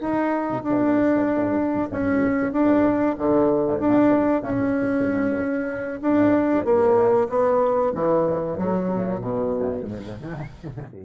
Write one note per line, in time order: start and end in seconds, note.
0.00 0.63 D#4
0.63 1.89 D4
1.91 2.52 C#4
2.52 3.15 D4
3.18 3.79 D3
3.79 4.42 D4
4.42 6.00 C#4
6.01 6.64 D4
6.64 7.27 A#3
7.29 7.92 B3
7.94 8.57 E3
8.57 9.20 F#3
9.21 9.84 B2